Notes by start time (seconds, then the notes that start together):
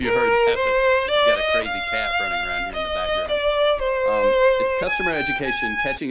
0.03 A#4
0.54 C5
1.08 D5
1.35 D#5
1.64 F5
2.73 D#5
3.28 D5
3.79 C5
4.86 G#5
5.12 G5
5.43 G#5